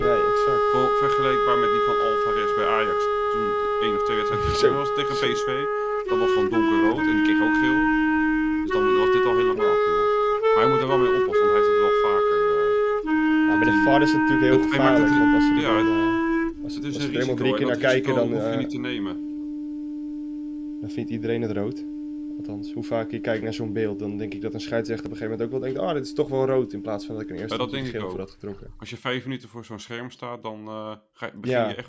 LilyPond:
\new Staff \with { instrumentName = "clarinet" } { \time 4/4 \tempo 4 = 69 gis'1~ | gis'2. fis'8 e'8 | dis'2 fis'4 gis'4 | a'8 fis'8 gis'2 dis'4~ |
dis'4 d'4 e'4 d'4~ | d'1~ | d'1~ | d'1 | }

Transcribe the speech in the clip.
Nee, exact. Vol- vergelijkbaar met die van Alvarez bij Ajax. Toen één of twee wedstrijden terug. Dat was tegen. PSV. Dat was gewoon donkerrood. Ja. En die kreeg ook geel. Dus dan was dit al helemaal Ja. geel. Maar hij moet er wel mee oppassen. Want hij heeft het wel vaker. eh, Ja, dat bij de VAR is het natuurlijk heel Het- gevaarlijk. het- want als ze er ja, dan... eh, als, het als is ze een er helemaal risico. drie keer dat naar kijken, risico dan, hoef je eh, niet te nemen. dan vindt iedereen het rood. Althans, hoe vaak je kijkt naar zo'n beeld, dan denk ik dat een scheidsrechter op een gegeven moment ook wel denkt, ah, dit is toch wel rood, in plaats van dat ik een eerste Ja, dat instantie denk ik geel voor had getrokken. Als je vijf minuten voor zo'n scherm staat, dan eh, ga, begin Ja, je echt